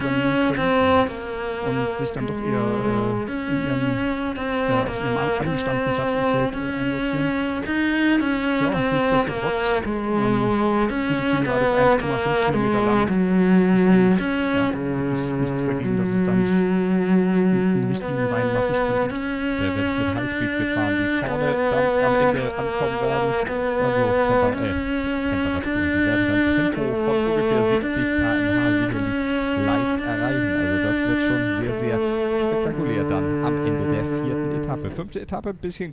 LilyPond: \new Staff \with { instrumentName = "cello" } { \time 4/4 \tempo 4 = 55 cis'8 c'8 ais4 gis4 cis'4 | c'8 ais8 c'4 cis'4 dis'8 cis'8 | c'8 ais8 gis4 cis'8 b8 ais8 gis8 | fis4 cis'8 cis4 fis4.~ |
fis8 b4 cis'4 d'4 b8~ | b8 ais4 b4 cis'4 d'8~ | d'8 a4 d'4 cis'4 d'8~ | d'4 a4 d2 | }